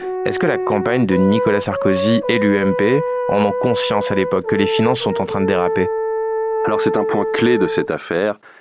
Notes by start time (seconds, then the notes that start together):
0.00 F#4
1.08 B4
1.68 C#5
2.21 B4
4.43 A4
5.00 A#4
5.27 A4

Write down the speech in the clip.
Est-ce que la campagne de Nicolas Sarkozy et l'UMP en ont conscience à l'époque que les finances sont en train de déraper? Alors c'est un point clé de cette affaire.